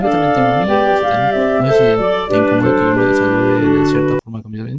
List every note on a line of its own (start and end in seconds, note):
0.00 0.34 D4
0.00 0.67 A4
0.00 1.63 D5
0.00 0.65 F5
0.34 0.66 C4
0.67 0.99 B3
0.67 1.63 G4
0.67 1.00 G5
1.01 1.33 G3
1.01 1.31 F5
1.31 1.67 C4
1.31 1.96 E5
1.65 1.98 A3
1.65 2.29 A4
1.65 1.98 C5
1.96 2.27 F#3
1.96 2.61 D5
1.96 2.30 D5
2.27 2.60 G3
2.27 4.19 D4
2.27 2.61 B4
2.61 2.95 F#3
2.61 2.94 A4
2.61 2.95 C5
2.95 3.59 G3
2.95 3.59 G4
2.95 3.58 B4
3.58 4.19 D3
3.58 4.19 F#4
3.58 3.91 A4
3.92 4.19 B4